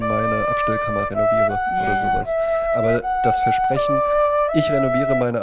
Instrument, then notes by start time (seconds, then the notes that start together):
flute
0.00 D5
1.14 E5
1.49 F#5
2.24 E5
3.00 F#5
3.75 D5
4.48 E5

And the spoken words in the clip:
meine Abstellkammer renoviere Ja, oder ja. sowas. Aber das Versprechen, ich renoviere meine